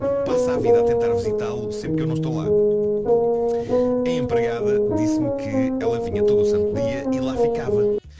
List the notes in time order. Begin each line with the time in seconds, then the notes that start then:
0.00 C#4
0.29 B3
0.64 A#3
1.23 G#3
1.84 D#3
2.43 G#3
3.05 A#3
3.69 B3
4.30 A#3
4.59 G#3
4.90 D#4
5.21 C#4
5.51 C4
5.81 A#3
6.12 G#3
6.73 C#4
7.04 C4
7.35 A#3
7.66 G#3